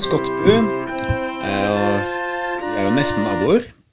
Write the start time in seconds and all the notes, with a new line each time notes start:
0.00 C3 E4 G4 C5
0.86 C4 C5 G5
1.72 F4 A5
2.60 D4 D5 A#5